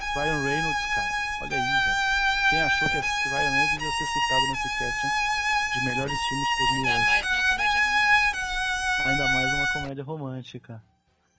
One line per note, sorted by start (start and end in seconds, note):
0.00 1.49 G#5
1.49 3.01 G5
3.02 3.78 G#5
3.79 4.53 A#5
4.53 6.05 G#5
6.07 6.83 A#5
6.83 7.21 G#5
7.23 7.58 F#5
7.58 8.33 G#5
8.33 9.85 F#5